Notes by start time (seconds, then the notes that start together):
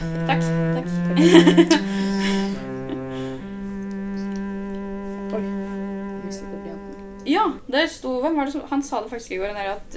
0.00 E3
0.83 F3
1.70 G3
2.53 C3
3.40 G3